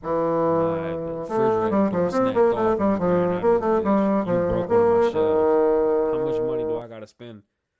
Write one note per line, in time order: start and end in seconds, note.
0.02 1.28 E3
1.28 1.70 A3
1.70 1.91 G3
1.91 2.11 F3
2.11 2.32 C4
2.34 2.54 A#3
2.54 2.76 A3
2.78 2.98 G3
2.98 3.41 F3
3.41 3.60 A#3
3.60 3.81 A3
3.84 4.25 G3
4.25 4.67 F3
4.68 5.11 A#3
5.12 6.82 D#3